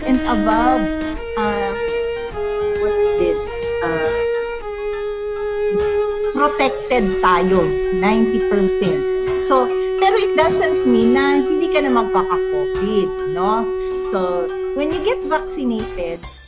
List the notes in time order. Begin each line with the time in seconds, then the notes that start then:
0.00 D#4
1.16 A#4
2.32 G#4
3.47 A#4
4.60 G#4
6.93 F#4